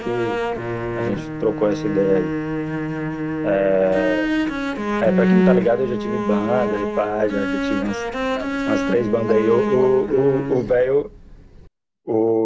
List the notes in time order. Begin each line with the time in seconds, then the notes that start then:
0.00 A#3
0.56 A#2
1.15 D#3
3.92 D#4
4.48 C#4
4.76 G#3
5.05 F#3
5.62 G#3
7.29 C#4
7.86 A#3
8.12 C4
8.40 C#4
8.96 G#3
10.09 C#3